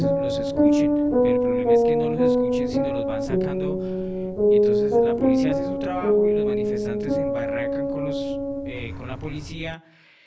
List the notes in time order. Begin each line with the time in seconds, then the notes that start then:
0.00 C#4
0.56 D4
1.12 B3
1.65 A#3
2.17 B3
2.73 C#4
3.30 F#3
4.36 G#3
4.91 A#3
5.20 C4
5.47 C#4
6.01 G#3
7.07 C#4